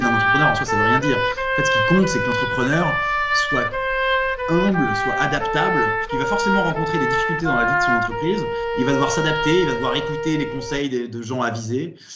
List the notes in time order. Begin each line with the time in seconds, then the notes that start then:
0.00 G4
0.67 A4
1.01 B4
1.36 C5
2.02 B4
2.71 D5
3.71 C5
4.37 B4
4.73 G4
5.39 A4
6.09 A#4
6.74 A4
7.43 F4
8.10 A#4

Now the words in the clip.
d'un entrepreneur, en soi, ça veut rien dire. En fait, ce qui compte, c'est que l'entrepreneur soit humble, soit adaptable, puisqu'il va forcément rencontrer des difficultés dans la vie de son entreprise. Il va devoir s'adapter, il va devoir écouter les conseils de, gens avisés.